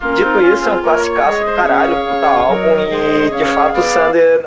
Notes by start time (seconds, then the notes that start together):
0.00 A#3 C#4 F4 A#4
0.20 C4 D#4
0.41 C#4 F4 G#4
0.61 C4
0.82 A#3 A#4 C#5
1.04 C#5
1.24 G#3 G#4 D#5
1.46 C5
1.62 C#4 C#5 F5
2.05 C#3
2.46 F#3 A#4 D#5
2.88 G#3 G#4 C5
3.30 C#4 C#5 F5
3.73 B3 D5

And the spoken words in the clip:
Dito isso, é um classicaço do caralho, um puta álbum, e de fato o Sander